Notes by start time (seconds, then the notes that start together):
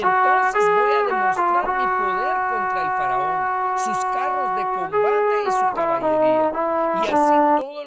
0.02 F#4
0.54 G#4
1.10 F#4
1.36 F4
1.65 F#4
4.92 G#4
5.45 F#4
5.75 E4
6.01 D#4
6.53 E4
7.10 D4